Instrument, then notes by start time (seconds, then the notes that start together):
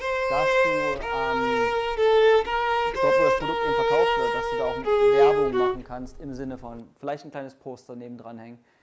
violin
0.00 C5
1.01 A#4
1.96 A4
2.45 A#4
2.95 C5
3.40 A#4
4.83 G#4
5.52 F#4